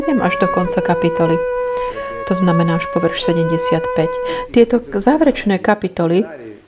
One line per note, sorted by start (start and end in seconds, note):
0.00 0.64 C#5
0.64 1.93 B4
1.94 3.21 C#5
3.21 4.50 B4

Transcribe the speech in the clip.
až do konca kapitoly. To znamená až po verš 75. Tieto záverečné kapitoly,